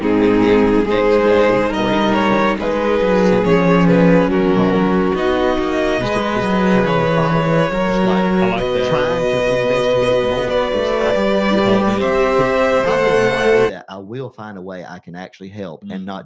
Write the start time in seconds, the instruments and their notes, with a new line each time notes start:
0.00 cello G#2, viola C4, violin D#4 G#4
0.84 cello G#3, viola D#4, violin G#4 C5
1.69 cello G3, violin A#4 D#5
2.13 violin C#5
2.57 cello G#3, violin G#4 B4
3.01 cello F#3
3.44 cello F3, viola C#4, violin C#5
3.87 violin B4
4.26 cello F#3, violin F#4 A#4
5.14 cello B3, viola D#4, violin D#5
5.58 cello A#3
6.00 cello G#3, viola G#4, violin B4
6.42 cello F#3
6.84 cello E3, violin C#5
7.70 cello F#3, viola F#4, violin A#4
8.57 cello B2, violin B4 D#5
10.29 cello B3
10.49 violin D5
10.72 cello A3
11.14 cello G3, viola G4
11.98 cello C4, violin C5 E5
12.84 cello A3, viola A4, violin F#5